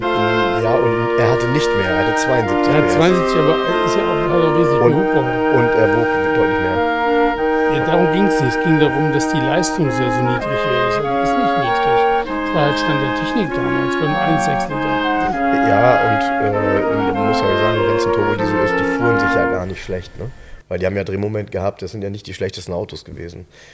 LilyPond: <<
  \new Staff \with { instrumentName = "flute" } { \time 4/4 \tempo 4 = 98 f''4 d''2 g''4 | f''4 dis''2 d''4 | g''2. f''4 | g''1 |
gis''4 dis''4 f''4 g''4 | gis''2. g''4 | gis''8 fis''8 f''2 dis''8. fis''16 | f''8 dis''8 cis''4 c''8 ais'4. | }
  \new Staff \with { instrumentName = "oboe" } { \time 4/4 c''4 ais'2.~ | ais'4 c''2 ais'4~ | ais'1~ | ais'1 |
gis'8. ais'16 c''4 cis''2 | c''2 cis''2 | c''4 gis'2 a'8 ais'8 | c''4. ais'8 a'4 f'4 | }
  \new Staff \with { instrumentName = "clarinet" } { \time 4/4 f'2. dis'4 | f'4 g'4 f'2 | dis'2.~ dis'8 d'8 | dis'1~ |
dis'4 gis'2 ais'4 | dis'2 f'4 ais4 | dis'4 cis'2 dis'8 cis'8 | c'8 f'4. dis'8 cis'4. | }
  \new Staff \with { instrumentName = "bassoon" } { \time 4/4 a4 ais2 dis'4 | d'4 c'4 a4 ais4 | dis2. ais4 | dis2. dis'4 |
c'4 gis4 cis'4 ais4 | gis2 cis'4 fis4 | gis4 cis4 cis'4 c'8 ais8 | a4 ais4 f4 ais,4 | }
>>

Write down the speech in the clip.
Ja, und er hatte nicht mehr, er hatte 72 Er hat PS. 72, aber ist ja auch, hat auch wesentlich mehr Hubraum und, gehabt. und er wog deutlich mehr. Ja, darum ging es nicht. Es ging darum, dass die Leistung sehr so niedrig wäre. Ich sage, die ist nicht niedrig. Das war halt Stand der Technik damals, war nur 1,6 Liter. Ne? Ja, und äh, man muss ja sagen, wenn es ein Turbodiesel ist, die fuhren sich ja gar nicht schlecht, ne? Weil die haben ja Drehmoment gehabt, das sind ja nicht die schlechtesten Autos gewesen.